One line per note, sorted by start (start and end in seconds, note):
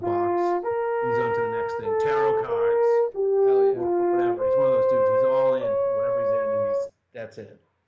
0.01 0.63 F4
0.63 1.83 A#4
1.83 2.45 A4
2.48 3.11 A#4
3.14 3.75 G4
3.75 4.37 F4
4.37 5.60 C5
5.60 6.85 C#5